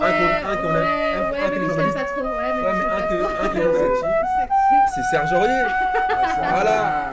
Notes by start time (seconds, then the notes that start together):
0.00 E5
0.44 D#5
1.35 C#5
2.22 D#5
3.58 B4
4.02 E5
4.22 F#5
4.49 G5
4.90 F#5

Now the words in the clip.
ouais, un qu'on- ouais, un- ouais, mais lui je l'aime pas trop, ouais, mais Ouais, mais un que, pas trop. un que qui C'est qui C'est Serge Aurier. C'est Voilà, Ah.